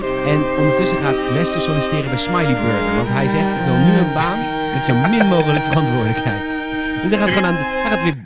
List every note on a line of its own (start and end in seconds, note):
0.00 1.02 C3
0.00 2.04 D#4
0.00 2.03 G4
0.00 1.02 C5
1.02 2.03 C4
1.02 2.04 D#5
2.04 2.57 A#3
2.04 3.06 D4
2.04 7.10 A#4
2.04 3.05 F5
2.58 3.05 G#3
3.05 3.56 G3
3.05 8.13 D#4
3.05 7.11 G5
3.58 4.07 F3
4.07 6.10 D#3
6.11 7.10 D#4
7.10 8.12 C4
7.10 8.12 C5
7.10 8.13 G#5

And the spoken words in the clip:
En ondertussen gaat Lester solliciteren bij Smiley Burger. Want hij zegt, ik wil nu een baan met zo min mogelijk verantwoordelijkheid. Dus hij gaat, gewoon aan, hij gaat weer